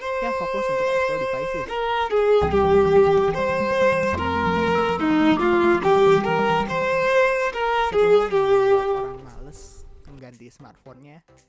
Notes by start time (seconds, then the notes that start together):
0.00 C5
1.68 A#4
2.10 G#4
2.51 G4
3.33 C5
4.17 A#4
4.99 D#4
5.39 F4
5.83 G4
6.24 A#4
6.69 C5
7.53 A#4
7.92 G#4
8.30 G4